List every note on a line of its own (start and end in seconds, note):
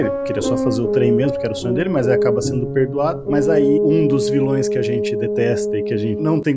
0.01 0.41 C#4
0.43 0.82 C4
0.82 1.21 G#3
1.21 1.61 C#4
1.62 2.01 F#3
2.01 2.41 G#3
2.43 3.24 C#3
3.26 6.43 G#3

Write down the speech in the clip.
Ele queria só fazer o trem mesmo, que era o sonho dele, mas aí acaba sendo perdoado. Mas aí um dos vilões que a gente detesta e que a gente não tem